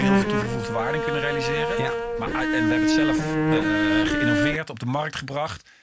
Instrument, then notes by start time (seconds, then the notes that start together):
cello
0.00 G3
0.23 G#3
0.44 A#3
2.30 D#4
3.18 D#3
3.62 D#4
4.08 D4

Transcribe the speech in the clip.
heel veel toegevoegde waarde in kunnen realiseren. Ja. Maar, en we hebben het zelf eh, geïnnoveerd, op de markt gebracht.